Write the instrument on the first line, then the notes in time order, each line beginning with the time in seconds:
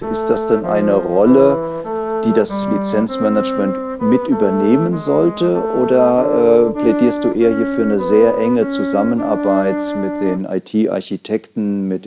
bassoon
0.01 A3
0.62 F3
1.22 E3
1.83 A3
2.48 G3
3.07 C4
3.98 B3
4.29 A3
4.90 G#3
5.52 A3
6.14 D3
6.73 D4
7.39 C#4
7.97 B3
8.58 C#4
9.16 D4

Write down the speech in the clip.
Ist das denn eine Rolle, die das Lizenzmanagement mit übernehmen sollte? Oder äh, plädierst du eher hier für eine sehr enge Zusammenarbeit mit den IT-Architekten, mit